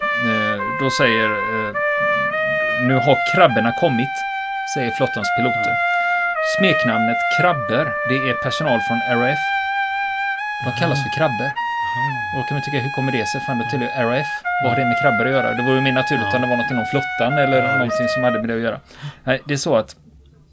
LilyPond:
\new Staff \with { instrumentName = "trumpet" } { \time 4/4 \tempo 4 = 104 d''4 c''2 d''4 | dis''4 f''4 g''2~ | g''4 f''2 dis''4 | f''4 d''2 g''4~ |
g''2 gis''2 | ais''4 gis''2.~ | gis''4 f''4. fis''8 gis''4~ | gis''4 fis''4 f''4 dis''4 | }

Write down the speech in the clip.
eh, då säger eh, nu har krabborna kommit, säger flottans piloter. Smeknamnet krabbor, det är personal från RAF. De kallas för krabbor. Jaha. Och då kan man tycka, hur kommer det sig? Fan, då tillhör RAF. Vad har det med krabbor att göra? Det vore ju mer naturligt Ja. om det var något inom flottan eller Ja, någonting som hade med det att göra. Nej, det är så att